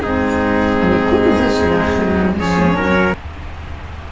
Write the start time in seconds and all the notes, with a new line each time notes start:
0.00 G#2 C4 D#4 G#4
1.58 G#3
1.95 F#3
2.36 F3 C#4 G#4 C#5
2.76 F#3 A#4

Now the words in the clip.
המיקוד הזה של לאחד בנשימה,